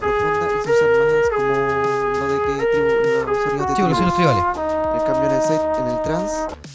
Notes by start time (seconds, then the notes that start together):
0.01 G#4
0.66 A#4
1.31 G#4
2.59 A#4
3.26 G#4
3.59 F#4
3.91 F4
4.56 D#4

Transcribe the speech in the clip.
profunda y se usan más como lo de que tribu- los sonidos de Sí, los tribus. signos tribales. En cambio en el psy- en el trance